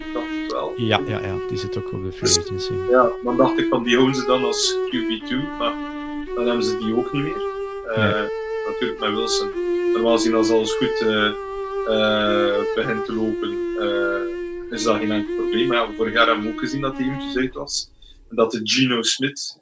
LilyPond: \new Staff \with { instrumentName = "viola" } { \time 4/4 \tempo 4 = 110 dis'4 fis'2. | gis'8 fis'4. e'4 fis'8 gis'8~ | gis'8 fis'8 e'8 d'2 fis'8~ | fis'8 g'2 a'4.~ |
a'8 g'4 f'4 e'4 a'8~ | a'8 g'2 f'8 a'8 g'8 | f'2. dis'4 | f'4 dis'2 cis'4 | }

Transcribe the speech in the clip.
Dat het wel. ja, ja, ja, die zit ook op de free Dus- agency. Ja, dan dacht ik van die houden ze dan als QB2, maar dan hebben ze die ook niet meer. Natuurlijk met Wilson. Normaal gezien als alles goed begint te lopen, is dat geen enkel probleem. Ja, vorig jaar hebben we ook gezien dat hij eventjes uit was. En dat de Gino Smith.